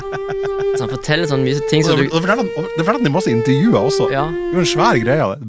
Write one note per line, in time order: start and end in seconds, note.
0.00 1.03 G4
1.06 2.09 A4
2.09 3.13 A#4
3.13 3.63 A4
3.63 4.15 G4
4.15 5.19 F4